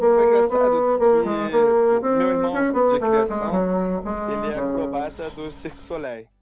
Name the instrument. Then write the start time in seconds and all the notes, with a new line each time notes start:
bassoon
0.00 A#3
0.49 B3
0.99 A#3
1.24 G#3
1.52 A#3
2.01 C4
2.53 C#4
2.73 B3
3.00 A3
3.29 G#3
3.51 F#3
4.05 G#3
4.54 C#3